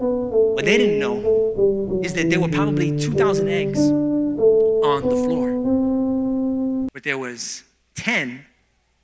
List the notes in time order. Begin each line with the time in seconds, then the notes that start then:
0.00 B3
0.31 A3
0.61 G#3
1.23 A3
1.56 G3
1.89 F#3
2.19 E3
2.49 D3
3.14 G3
3.74 D4
4.38 A3
5.02 B3
5.63 C4